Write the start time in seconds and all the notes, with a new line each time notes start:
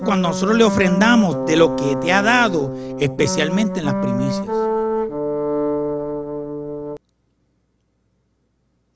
0.00 F#3
0.64 G3
1.27 C3
3.16 F#3
3.82 G3
4.45 A3
5.08 D3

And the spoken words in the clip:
cuando nosotros le ofrendamos de lo que te ha dado, especialmente en las primicias.